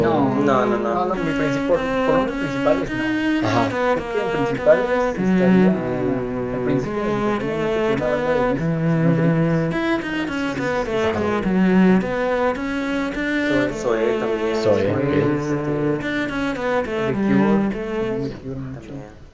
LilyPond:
\new Staff \with { instrumentName = "cello" } { \time 4/4 \tempo 4 = 105 gis2 cis'4 c'4 | cis'4 dis'4 cis'8 b8 ais4 | b4 fis4 b,2 | gis4 a4 b4 e4~ |
e4 e'8 dis'8 cis'8 b8 a8 gis8 | fis4 b4 cis'4 d'4 | a2 d2 | d'8 cis'8 b8 a8 g4 a4 | }